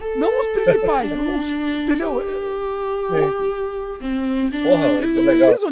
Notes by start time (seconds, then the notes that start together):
0.00 A4
1.01 D4
2.00 G4
4.00 C4
4.52 D4
5.01 E4